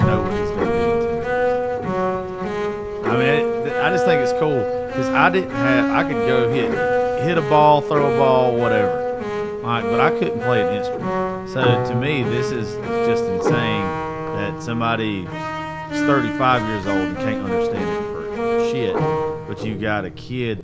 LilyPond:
\new Staff \with { instrumentName = "double bass" } { \time 4/4 \tempo 4 = 98 fis8 gis8 ais4 b4 fis4 | gis4 ais4 b2 | c'4 cis'4 ais4 b4 | gis4 ais4 b4 gis4 |
ais4 b4 fis4 b,4 | gis4 ais4 dis2~ | dis4 dis'4 d'4 dis'8 d'8 | c'8 ais8 gis4 ais4 dis4 | }